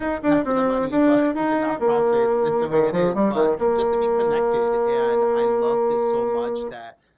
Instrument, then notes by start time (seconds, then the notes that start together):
bassoon
0.00 D#4
0.22 D4
0.44 C4
0.90 D4
1.35 D#4
1.79 A#3
2.70 D#3
2.92 F3
3.14 G3
3.34 D#3
3.58 A#3